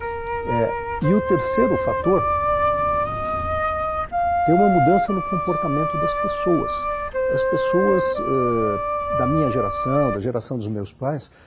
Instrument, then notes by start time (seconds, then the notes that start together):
flute
0.00 A#4
1.03 C5
2.03 D5
3.05 D#5
4.11 F5
5.07 D5
7.13 C5
8.14 D5